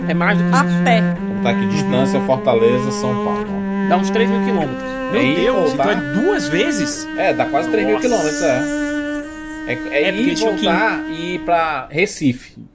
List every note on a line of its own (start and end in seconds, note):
0.00 1.15 F3
1.17 2.30 G3
2.30 3.46 G#3
3.46 4.61 G3
4.63 5.78 C4
5.78 6.93 D4
6.94 8.08 D#4
8.08 9.23 D4
9.23 11.54 D#4